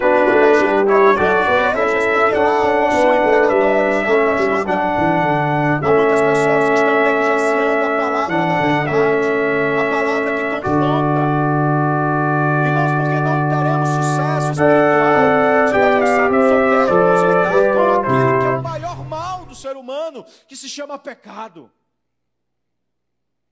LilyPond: <<
  \new Staff \with { instrumentName = "trumpet" } { \time 4/4 \tempo 4 = 103 b'4. cis''8 d''4 e''4 | fis''2 e''2 | fis''2 e''2~ | e''2~ e''16 fis''4 e''8.~ |
e''2~ e''16 d''4.~ d''16~ | d''1~ | d''4 fis''2 g''8 f''8 | e''4 d''2 c''4 | }
  \new Staff \with { instrumentName = "horn" } { \time 4/4 fis'4 g'4 a'8 b'8 a'4~ | a'4 b'2 a'4~ | a'1~ | a'1~ |
a'1~ | a'1~ | a'4 d''2. | c''2 b'4 g'4 | }
  \new Staff \with { instrumentName = "trombone" } { \time 4/4 d'4. e'8 fis'4 e'4 | d'2. cis'4 | d'2 cis'2~ | cis'2~ cis'16 d'4 cis'8.~ |
cis'2~ cis'16 fis'4.~ fis'16~ | fis'1~ | fis'4 a'2 g'4~ | g'4 a'4 g'8 f'8 e'4 | }
  \new Staff \with { instrumentName = "tuba" } { \time 4/4 b8 a8 g4 fis8 b8 cis'4 | d'8 cis'8 b8 a8 g4 a8 g8 | fis8 e8 d4 a2~ | a2~ a16 e8 d8 a8.~ |
a2~ a16 d4.~ d16~ | d1~ | d4 d'4 c'4 b4 | c'4 f4 g4 c4 | }
>>